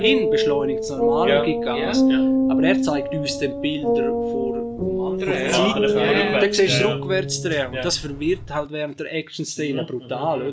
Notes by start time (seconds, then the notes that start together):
0.00 A3
0.97 A#3
1.93 C4
2.88 C#4
3.83 A#3
4.79 F#3
5.72 G#3
6.67 C#3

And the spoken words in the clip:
ihn beschleunigt es normal Ja. und gibt Gas. Ja. Aber er zeigt uns dann Bilder vor Vom anderen, der ja. Ja, ja. Rückwärts. Da siehst du ja. rückwärts drehen. Und Ja. das verwirrt halt während der Action-Szene brutal, oder?